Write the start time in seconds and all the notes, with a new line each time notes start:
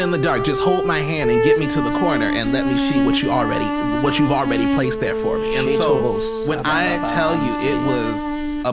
0.00 G4
1.20 A4
1.60 D4
2.42 C#4
3.20 D4
4.43 C#4
4.82 A3
6.64 D4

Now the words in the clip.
in the dark just hold my hand and get me to the corner and let me see what you already what you've already placed there for me and so when i tell you it was a